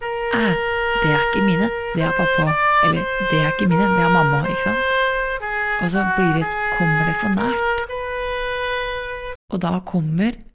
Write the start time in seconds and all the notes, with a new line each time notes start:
0.01 A#4
1.99 C5
2.46 D5
2.94 C5
3.69 A#4
4.43 C5
5.40 G#4
5.93 F#4
6.40 G#4
7.37 A#4
7.88 B4